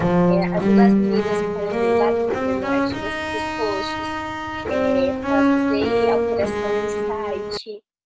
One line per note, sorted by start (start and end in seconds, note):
0.00 0.58 F3
0.60 1.17 G3
1.17 1.71 G#3
1.71 2.30 A#3
2.33 2.62 C4
2.62 2.91 C#4
2.92 4.67 D#4
4.68 5.22 C4
5.22 5.81 C#4
5.84 6.42 A#3
6.42 7.57 G#3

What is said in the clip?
é, ajudar as meninas com datas comemorativas para os posts, é, fazer alteração em site,